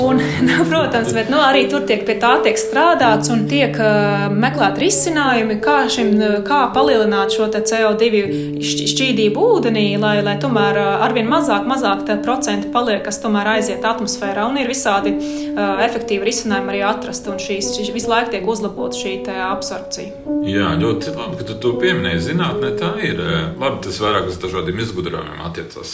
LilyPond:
\new Staff \with { instrumentName = "tuba" } { \time 4/4 \tempo 4 = 80 d8 e8 fis4 g4 a4 | d2 d'8 cis'8 b8 a8 | g4 a2 d4~ | d2 a4 d'4~ |
d'4 cis'4 b4 cis'4 | d'4 ais4 b4 cis'8 b8 | ais8 fis8 b4 cis'4 d'4 | cis'4 b4 gis4 fis4 | }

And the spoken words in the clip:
Un, nu, protams, bet nu, arī tur tiek pie tā tiek strādāts un tiek meklēt risinājumi, kā, šim, kā palielināt šo CO2 šķīdību ūdenī, lai, lai tomēr arvien mazāk, mazāk procenti paliek, kas tomēr aiziet atmosfērā. Un ir visādi uh, efektīvi risinājumi arī atrast, un šīs, šīs visu laiku tiek uzlabota šī absorpcija. Jā, ļoti labi, ka tu to pieminēji. Zinātnē tā ir. Labi, tas vairāk uz dažādiem izgudrojumiem attiecās.